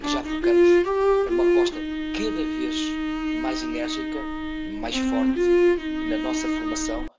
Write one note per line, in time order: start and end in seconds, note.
0.02 0.24 D4
0.24 0.42 D#4
0.42 0.84 F4
0.84 1.27 G4
1.28 1.71 F4
1.72 4.92 D#4
4.92 5.35 C4
5.36 5.77 F4
5.77 7.06 D#4